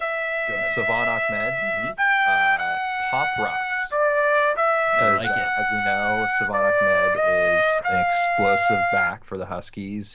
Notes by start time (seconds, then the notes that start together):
0.00 E5
1.97 G5
2.58 F#5
3.90 D5
4.56 E5
5.23 F#5
6.52 D5
7.15 D#5
7.83 F5